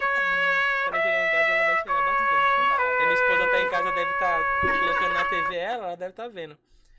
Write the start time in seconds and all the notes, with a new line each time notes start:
0.00 C#5
0.92 E5
1.87 C#5
2.78 B4
3.71 C#5